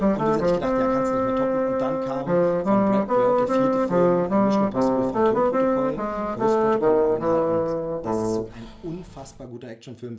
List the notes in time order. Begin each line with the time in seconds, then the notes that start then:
0.00 G3
0.18 A3
0.39 F3
0.60 C4
2.26 F3
2.64 G3
3.07 B3
3.47 C4
3.89 F3
4.29 G3
4.72 C3
5.13 A3
5.33 B3
5.51 C4
5.96 G#3
6.38 A3
6.79 D#3
7.19 E3
8.03 A2